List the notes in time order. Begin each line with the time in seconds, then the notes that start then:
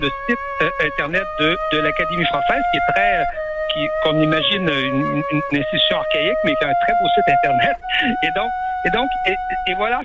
0.00 C#5
1.12 D#5
2.21 F5
3.33 D#5
4.40 C#5
5.56 D#5
6.65 F5
7.80 F#5